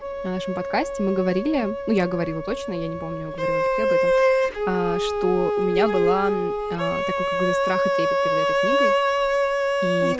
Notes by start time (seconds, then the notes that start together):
0.00 C#5
3.38 C5
4.54 G#4
6.78 C#5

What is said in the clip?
на нашем подкасте, мы говорили, ну, я говорила точно, я не помню, говорила ли ты об этом, а, что у меня была а, такой какой-то страх и трепет перед этой книгой, и угу.